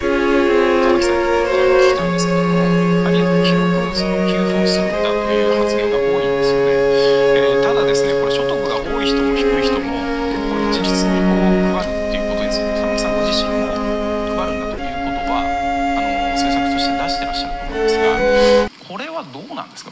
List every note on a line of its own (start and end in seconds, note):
0.00 0.47 C#4
0.00 1.48 F4
0.00 0.99 G#4
0.00 3.93 C#5
0.47 0.96 C4
0.99 1.97 A#3
0.99 1.45 A#4
1.45 1.96 F#4
1.45 1.94 C5
1.96 3.90 F3
1.96 3.93 G#4
1.96 4.91 C#5
3.90 4.88 F#3
3.90 4.90 A#4
3.96 5.90 D#5
4.90 5.90 G#3
4.90 8.84 G#4
4.90 5.90 C5
5.90 8.85 C#3
5.90 8.85 C#5
5.90 10.81 F5
8.85 9.34 C#4
8.85 11.81 C#4
8.85 9.83 G#4
9.34 9.81 C4
9.81 10.31 A#3
9.81 11.80 A#4
10.35 10.78 G#3
10.78 11.77 F#3
10.78 14.74 D#5
11.78 14.73 G#3
11.78 14.76 C4
11.78 17.70 G#4
14.76 17.68 C#4
14.76 18.68 C#4
14.76 17.70 F5
17.68 18.17 A3
17.68 18.17 A4
17.68 18.68 F#5
18.17 18.68 G#3
18.17 18.66 B4